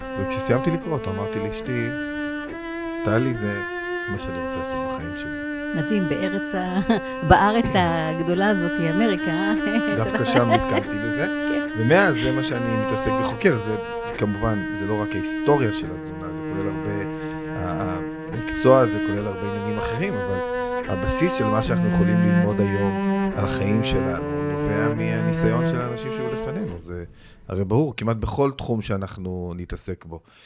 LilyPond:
\new Staff \with { instrumentName = "cello" } { \time 4/4 \tempo 4 = 72 c'4 a4 d'4 e'4 | f'4 c'4 d'2 | c'2 d'4 dis'8 d'8 | c'4 d'4 dis'4 c'4 |
ais4 dis'2 dis4~ | dis2 dis'4 ais4 | b4 c'4 f4 g4 | c4 d4 e4 a4 | }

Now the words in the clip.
וכשסיימתי לקרוא אותו אמרתי לאשתי, טלי, זה מה שאני רוצה לעשות בחיים שלי. מדהים, בארץ ה... בארץ הגדולה הזאת, אמריקה. אה? דווקא שם נתקלתי בזה, כן. ומאז זה מה שאני מתעסק וחוקר. זה, זה כמובן, זה לא רק ההיסטוריה של התזונה, זה כולל הרבה, המקצוע הזה כולל הרבה עניינים אחרים, אבל הבסיס של מה שאנחנו יכולים ללמוד היום על החיים שלנו נובע מהניסיון של האנשים שהיו לפנינו. זה הרי ברור, כמעט בכל תחום שאנחנו נתעסק בו.